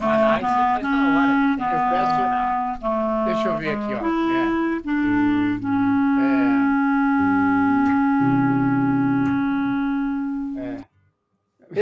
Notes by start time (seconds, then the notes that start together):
0.00 A3
0.40 B3
0.80 C#4
1.58 B3
2.81 A3
3.62 G#3
4.00 E4
4.84 D4
5.59 C#4